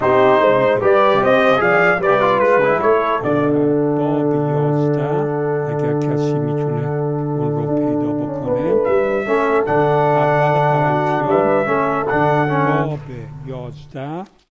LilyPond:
<<
  \new Staff \with { instrumentName = "trumpet" } { \time 4/4 \tempo 4 = 149 c''2 d''4 dis''4 | f''4 d''4 b'4 cis''4 | d''8. fis''2.~ fis''16~ | fis''1~ |
fis''1~ | fis''2 e''2 | fis''1 | e''2 fis''2 | }
  \new Staff \with { instrumentName = "horn" } { \time 4/4 g'4 c''4 b'4 c''4 | d''4 b'2 a'4~ | a'1~ | a'1~ |
a'1~ | a'4 b'2 a'4~ | a'2. fis'4 | b'4 a'2. | }
  \new Staff \with { instrumentName = "trombone" } { \time 4/4 dis'2 g'2 | gis'4 g'8 f'4 e'4. | d'1~ | d'1~ |
d'1~ | d'2. cis'4 | d'1~ | d'4 cis'4 d'4 cis'4 | }
  \new Staff \with { instrumentName = "tuba" } { \time 4/4 c'4 gis4 g4 c'4 | f4 g4 gis4 a4 | d1~ | d1~ |
d2. d'4~ | d'8 cis'8 b8 a8 g4 a4 | d1 | g4 a4 d2 | }
>>